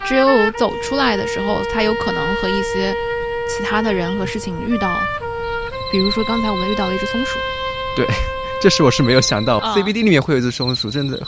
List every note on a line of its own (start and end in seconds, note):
0.00 0.25 G4
0.25 0.51 A4
0.53 4.70 A#4
4.70 5.20 D5
5.20 5.71 A#4
5.71 9.65 C5